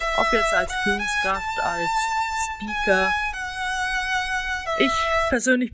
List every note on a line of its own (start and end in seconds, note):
0.00 0.66 E5
0.68 0.99 F#5
0.99 1.32 G#5
1.34 2.67 A5
2.67 3.33 G#5
3.33 4.66 F#5
4.66 5.32 E5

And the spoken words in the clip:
ob jetzt als Führungskraft, als Speaker. Ich persönlich